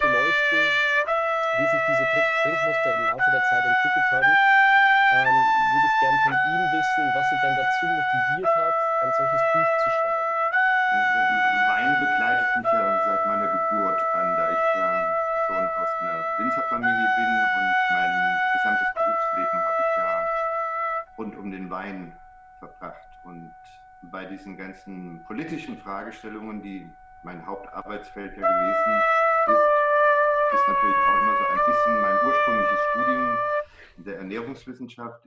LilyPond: \new Staff \with { instrumentName = "trumpet" } { \time 4/4 \tempo 4 = 57 d''4 e''2 fis''4 | g''4 a''4 fis''2 | e''2 fis''2 | e''1 |
fis''2 e''2 | fis''1~ | fis''2. e''4 | d''4 cis''4 d''2 | }